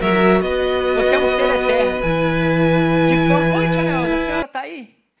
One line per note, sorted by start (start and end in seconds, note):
0.00 0.41 F#3
0.00 2.01 F#4
0.00 0.40 A#4
0.00 0.41 E5
0.41 2.02 B3
0.41 4.43 B4
0.41 2.01 D#5
2.01 4.05 E3
2.01 4.43 E4
2.01 4.43 G#5
4.05 4.43 E4